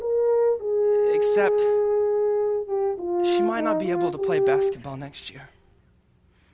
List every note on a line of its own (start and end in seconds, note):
0.00 0.59 A#4
0.59 2.67 G#4
2.67 2.97 G4
2.97 3.54 F4
3.54 3.83 D#4
3.83 4.13 F4
4.17 4.76 G4